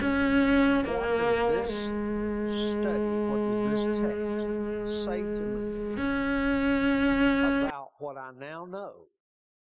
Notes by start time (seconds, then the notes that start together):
0.00 C#4
0.84 A#3
1.68 G#3
5.96 C#4